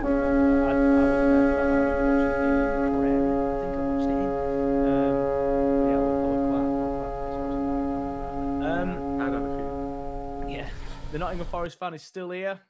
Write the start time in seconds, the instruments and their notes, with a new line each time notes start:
0.00 bassoon C#4, clarinet C#4, oboe G#4, flute F5
2.92 bassoon C#3